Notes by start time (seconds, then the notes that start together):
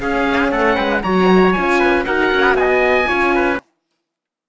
0.00 C#4 G#4 F5
0.51 A3 A4 F#5
0.75 G#3 B4
1.02 F#3 F#4 C#5 A#5
1.52 C#4 F4 G#5
1.79 B4
2.04 D#4 F#4 A#4 F#5
2.32 C#4
2.54 B3 D#5 G#5
3.05 C#4 F4 C#5
3.34 B4